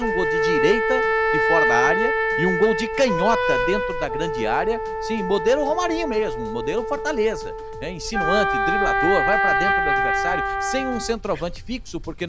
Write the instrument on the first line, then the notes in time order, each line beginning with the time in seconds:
oboe
0.00 A4
3.06 B4
4.07 A4
8.12 G4